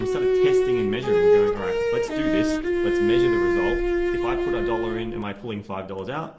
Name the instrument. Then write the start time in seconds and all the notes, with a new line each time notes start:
viola
0.00 F#4
1.02 G#4
1.57 A#4
2.09 D#4
2.63 F4